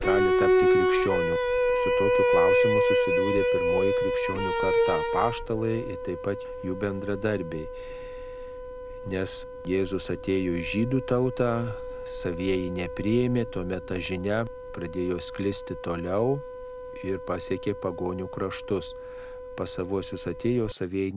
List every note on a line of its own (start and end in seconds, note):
0.03 1.08 F#4
1.08 4.35 B4
4.36 5.45 A#4
5.45 20.72 B4